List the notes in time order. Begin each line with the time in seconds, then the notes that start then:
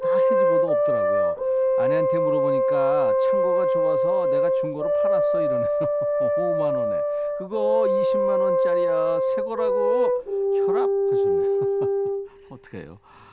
0.00 C5
0.68 D5
1.37 C5
4.79 D5
7.52 C5
9.54 B4
10.26 G4